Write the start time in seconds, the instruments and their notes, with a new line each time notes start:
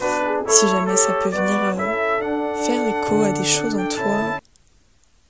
0.00 tuba B3, trombone D4, horn F#4, trumpet B4
0.25 horn G#4
0.45 tuba A3, trombone E4, horn A4, trumpet C#5
0.86 trombone G4, trumpet A4, horn C#5
1.31 tuba B3, trombone F#4, horn B4, trumpet D5
1.74 tuba C#4, trombone E4, horn A4, trumpet E5
2.18 tuba D4, trombone D4, trumpet F#5
3.08 tuba D3
3.53 tuba D4
3.77 trumpet G5
3.96 tuba C#4, trombone E4, trumpet A5